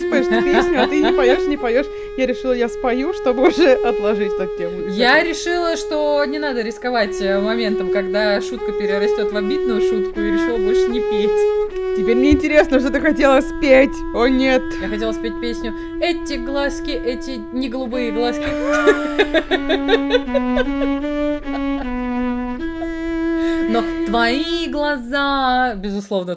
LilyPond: \new Staff \with { instrumentName = "viola" } { \time 4/4 \tempo 4 = 77 f'4 fis'4 gis'2~ | gis'1~ | gis'4 fis'2 gis'4 | fis'4 e'8 fis'8 gis'4 fis'4 |
e'1~ | e'2. d'4~ | d'4 cis'4 b8 cis'8 d'8 cis'8 | b4 e'2. | }